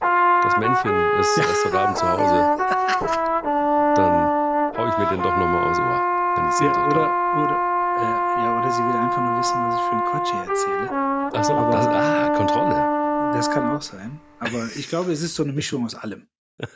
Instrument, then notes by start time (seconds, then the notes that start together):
trombone
0.02 F4
0.63 F#4
0.85 G#4
1.71 F#4
1.97 E4
2.16 D4
2.58 F#4
3.03 E4
3.44 D4
4.74 E4
5.18 F4
10.47 G4
10.90 C#4
11.34 D4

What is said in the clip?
das Männchen ist Ja. erst heute Abend zu Hause. Dann hau ich mir den doch nochmal aufs Ohr, wenn ich Ja, Sehnsucht habe. oder oder äh, ja, oder sie will einfach nur wissen, was ich für einen Quatsch hier erzähle. Ach so, aber- das, ah, Kontrolle. Das kann auch sein. Aber ich glaube, es ist so eine Mischung aus allem.